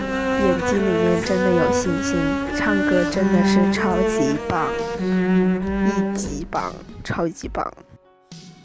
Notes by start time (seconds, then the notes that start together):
0.00 C4
0.59 B3
0.76 A3
1.25 B3
1.84 C#4
2.50 D4
3.13 G3
3.75 A3
4.36 A#3
4.98 F#3
5.61 G3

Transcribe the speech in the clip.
眼睛里面真的有星星，唱歌真的是超级棒，一级棒，超级棒。